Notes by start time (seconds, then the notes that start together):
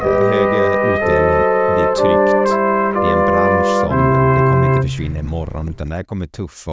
0.00 G3 G4 B4 D#5
0.99 F#3 A4 C5
1.95 G3 D4 D5
2.44 E4 C5
2.93 F4 B4 D5
3.88 C3 E4 G4 C5